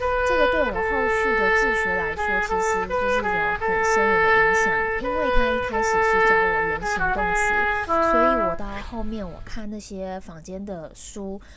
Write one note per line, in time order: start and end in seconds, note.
0.00 0.71 B4
0.74 2.17 A4
2.17 2.49 G#4
2.49 2.85 A4
2.89 3.22 B4
3.22 3.58 G#4
3.60 5.03 A4
5.03 5.72 B4
5.72 6.79 A4
6.81 6.99 G#4
6.99 7.16 F#4
7.16 7.87 G#4
7.87 8.58 E4